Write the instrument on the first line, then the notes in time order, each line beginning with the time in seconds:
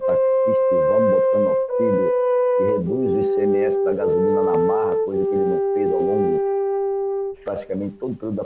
horn
0.00 C5
1.68 B4
2.85 G4
3.98 A4
5.10 G4